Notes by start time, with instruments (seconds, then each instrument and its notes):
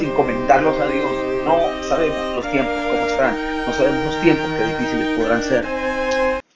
0.00 cello C3, viola D#4, violin G4 C5
1.60 cello C4, violin D#5
2.41 cello A#3, viola D4, violin A#4 F5
3.20 cello D#4, viola D#4, violin G5
4.04 cello D#3
4.82 cello D#4
5.23 cello D4
5.62 cello C4, violin C5 G#5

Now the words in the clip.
encomendarlos a Dios. No sabemos los tiempos cómo están, no sabemos los tiempos qué difíciles podrán ser.